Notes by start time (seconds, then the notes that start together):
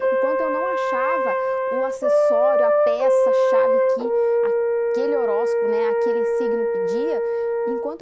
0.00 C5
2.02 D5
2.99 C5
4.00 A#4